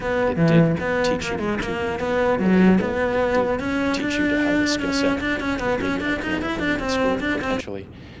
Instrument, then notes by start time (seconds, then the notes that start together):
cello
0.01 B3
0.36 E3
0.80 B3
1.21 A#3
1.38 G#3
1.61 A#3
1.99 B3
2.39 F#3
2.81 B3
3.59 C#4
4.00 D4
4.79 C#4
5.20 D4
5.40 C#4
5.59 B3
5.81 C#4
6.00 D4
6.22 D#4
6.41 E4
6.59 D4
6.79 C4
7.20 D4
7.41 C4